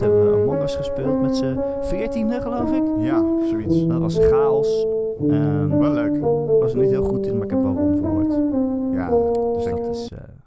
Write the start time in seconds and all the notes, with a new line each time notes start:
0.00 G#3
0.50 C#4
1.03 C4
1.55 C#4
2.58 D#4
3.10 E4
3.66 E3
4.13 A3
5.19 D3
5.69 D4
6.22 A#3
6.47 A3
6.75 G3
7.50 C4
7.75 D4
8.03 D#4
8.29 D4
8.51 C4
9.08 A#3